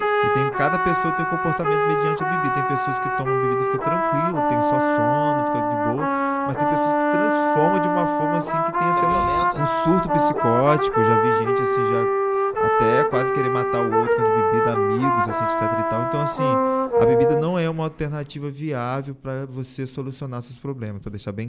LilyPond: \new Staff \with { instrumentName = "trombone" } { \time 4/4 \tempo 4 = 110 gis'4 fis'2 gis'4 | fis'2 g'4 e'4 | d'2. cis'4 | d'2.~ d'8 e'8 |
f'4. e'4 d'8 e'8 f'16 g'16 | a'4 g'2 a'4 | g'4. a'16 ais'16 a'4 g'8 f'8 | e'2 c'4 ais4 | }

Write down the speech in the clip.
E tem cada pessoa tem um comportamento mediante a bebida. Tem pessoas que tomam bebida e fica tranquilo, tem só sono, fica de boa, mas tem pessoas que se transformam de uma forma assim que tem fica até um, um, surto psicótico. Já vi gente assim já até quase querer matar o outro com de bebida, amigos, assim, etc e tal. Então, assim, a bebida não é uma alternativa viável para você solucionar seus problemas, para deixar bem